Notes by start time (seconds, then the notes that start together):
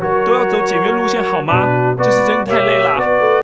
0.00 F#3 F#4 A#4 C#5
1.46 B2 D4 F#4 B4
1.97 B3 F#4 B4 D5
2.45 A#3 G4 C#5 E5
2.95 B3 F#4 B4 D5
3.20 A3